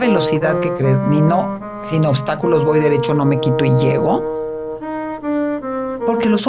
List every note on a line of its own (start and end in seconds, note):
0.01 0.39 D#3
0.39 0.79 F3
0.82 1.59 G3
1.59 2.39 G#3
2.40 3.20 A#3
3.22 4.80 D#3
4.80 5.20 D#4
5.21 5.61 D4
5.61 5.99 C4
5.99 6.39 A#3